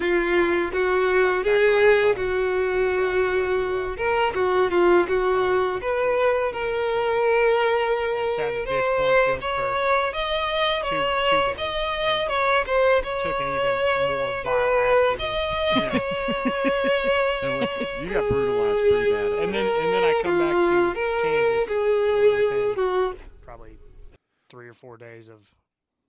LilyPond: \new Staff \with { instrumentName = "violin" } { \time 4/4 \tempo 4 = 83 f'4 fis'4 gis'4 fis'4~ | fis'4. ais'8 fis'8 f'8 fis'4 | b'4 ais'2. | c''4 cis''4 dis''4 cis''4 |
dis''4 cis''8 c''8 cis''2 | b'4 dis''4 cis''2~ | cis''4 gis'2 ais'4 | f'4 ais'4 gis'4. fis'8 | }